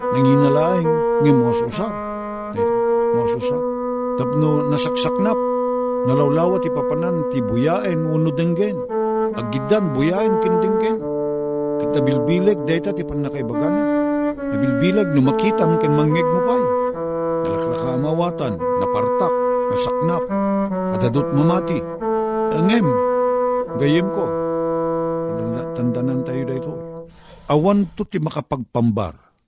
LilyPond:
\new Staff \with { instrumentName = "bassoon" } { \time 4/4 \tempo 4 = 71 b4 ais4 gis4 ais4 | b1~ | b2~ b8 a8 gis4 | a4 d2. |
d'4 cis'4 a4 b4 | e2 b2 | g8 fis8 e4 a4 b4 | e1 | }